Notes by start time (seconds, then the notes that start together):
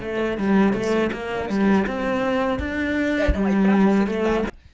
0.00 A3
0.37 G3
0.73 A3
1.12 A#3
1.49 G3
1.86 C4
2.59 D4
3.34 G3
4.06 A3